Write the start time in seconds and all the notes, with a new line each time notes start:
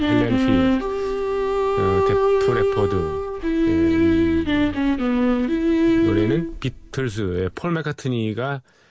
0.00 D4
0.28 C4
0.79 G4
3.42 E4
4.45 D4
4.74 C#4
4.98 B3
5.48 E4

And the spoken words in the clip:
Helen Wheels. 어, Def Leppard, 예, 이, 노래는 Beatles의 폴 맥카트니가